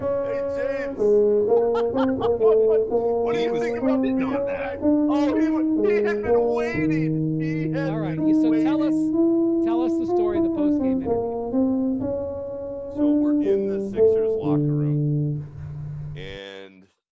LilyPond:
\new Staff \with { instrumentName = "tuba" } { \time 4/4 \tempo 4 = 125 cis'2 gis4 ais4 | c'8 ais8 a4 ais2 | c'4 cis'4 d'4 dis'4 | gis4 ais4 dis2~ |
dis4 dis'2 e'4~ | e'4 f'8 e'8 d'8 c'8 ais4 | c'4 cis'2 d'4 | g4 a4 d2 | }